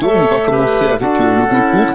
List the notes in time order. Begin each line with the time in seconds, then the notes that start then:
0.00 A3 A4 C#5 E5
0.49 G4 B4
0.98 D4 F#4 A4 F#5
1.46 C#4 E4